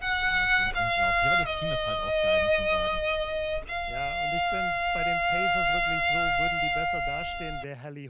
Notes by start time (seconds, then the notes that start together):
0.00 F#5
0.74 F5
1.45 D#5
3.68 F5